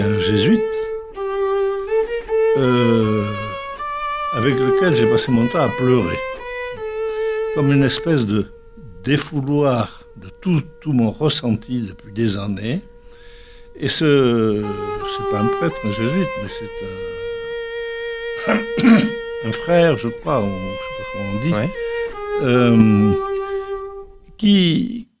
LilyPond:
\new Staff \with { instrumentName = "viola" } { \time 4/4 \tempo 4 = 80 a'4. g'4 a'16 ais'16 a'8 b'8 | cis''4 d''4 g'8 a'8 b'4 | c''8 b'8 a'2 ais'4~ | ais'1~ |
ais'2.~ ais'8 gis'8 | g'4 c''4 ais'2~ | ais'2. c''4~ | c''4 ais'8 gis'8 g'2 | }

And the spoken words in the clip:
un jésuite euh, avec lequel j'ai passé mon temps à pleurer. Comme une espèce de défouloir de tout, mon ressenti depuis des années. Et ce, c'est pas un prêtre, un jésuite, mais c'est un, un frère, je crois, ou je sais pas comment on dit, Ouais. euh, qui,